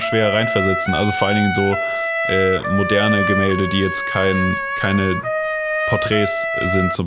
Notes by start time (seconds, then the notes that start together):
0.00 E5
0.85 F#5
1.72 E5
2.63 D5
3.48 C#5
5.23 D#5
6.10 E5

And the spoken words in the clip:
schwer reinversetzen. Also vor allen Dingen so äh, moderne Gemälde, die jetzt kein, keine Porträts sind zum